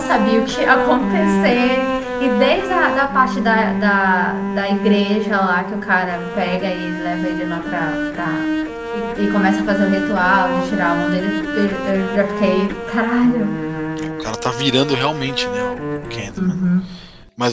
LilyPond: \new Staff \with { instrumentName = "cello" } { \time 4/4 \tempo 4 = 118 c'4 b4 g4 c'4 | b4 c'4 g2~ | g1 | ais4 dis'2 d'4 |
dis'4 ais4 dis'4 d'4 | c'4 d'4 dis'8 d'8 c'8 ais8 | gis4 ais4 dis2 | ais2 b4 d8 ais,8 | }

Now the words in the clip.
sabia o que ia acontecer. E desde a da parte da, da, da igreja lá, que o cara pega e leva ele lá pra. pra e, e começa a fazer o ritual de tirar a mão dele, eu já fiquei. Caralho. É, O cara tá virando realmente, né? O Candyman. Uhum. Mas